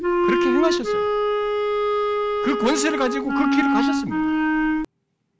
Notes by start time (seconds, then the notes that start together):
0.00 F4
0.81 G#4
3.25 C#4
4.07 D#4